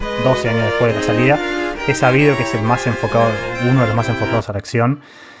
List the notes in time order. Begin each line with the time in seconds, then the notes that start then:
0.00 G#3 G#4 B4 D#5
0.23 F#4
0.43 A#3 F4 A#4 D5
0.86 C4 D#4 G#4 D#5
1.31 D4 F4 A#4 F5
1.52 G#4
1.74 D#4 G4 A#4 G5
1.99 C5 G#5
2.18 E4 C#5 A#5
2.63 F4 C5 G#5
3.08 G#3 F4
3.30 A#3
3.52 C4 G5
3.75 F5
3.98 C3 E4 G5
4.20 A#4